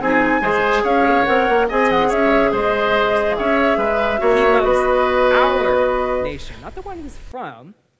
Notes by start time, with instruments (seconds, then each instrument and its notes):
0.00 bassoon C4, clarinet D#4, oboe G#4, flute G#5
0.41 bassoon G#3, clarinet G#4, oboe C5
0.83 bassoon C#4, oboe C#5, flute F5
1.24 bassoon C4, clarinet A#4, flute F#5
1.49 bassoon A#3
1.68 bassoon C4, clarinet G#4, oboe D#5, flute G#5
1.90 flute F#5
2.08 bassoon C#4, oboe C#5, flute E5
2.52 bassoon G#3, oboe C5, flute D#5
3.37 bassoon C#4, oboe C#5, flute E5
3.77 bassoon G#3, oboe B4
4.18 bassoon A#3, clarinet F#4, oboe C#5
4.62 bassoon B3, oboe B4, flute D#5